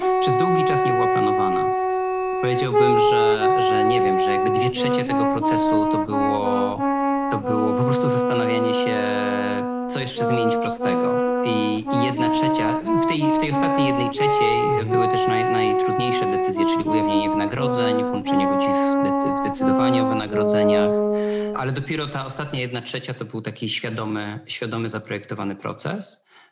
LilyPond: \new Staff \with { instrumentName = "saxophone" } { \time 4/4 \tempo 4 = 89 fis'1 | gis'4 fis'2 b8 cis'8 | dis'4 cis'8 b8 cis'4 b4~ | b2. ais4 |
b4. cis'8 dis'4 e'8 dis'8 | cis'4 gis'4 fis'2~ | fis'8 e'8 dis'4 b4 cis'4~ | cis'4 c'4 gis2 | }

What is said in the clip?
przez długi czas nie była planowana. Powiedziałbym, że, że nie wiem, że jakby dwie trzecie tego procesu to było, to było po prostu zastanawianie się, co jeszcze zmienić prostego. I, i jedna trzecia, w tej, w tej ostatniej jednej trzeciej mhm. były też naj, najtrudniejsze decyzje, czyli ujawnienie wynagrodzeń, włączenie ludzi w, de, w decydowanie o wynagrodzeniach, ale dopiero ta ostatnia jedna trzecia to był taki świadomy, świadomy zaprojektowany proces.